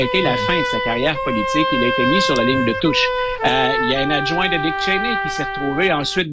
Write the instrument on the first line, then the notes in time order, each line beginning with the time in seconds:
oboe
0.00 B4
1.13 C5
2.83 B4
3.39 A4
3.95 G4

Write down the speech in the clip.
a été la fin de sa carrière politique. Il a été mis sur la ligne de touche. Euh, il y a un adjoint de Dick Cheney qui s'est retrouvé ensuite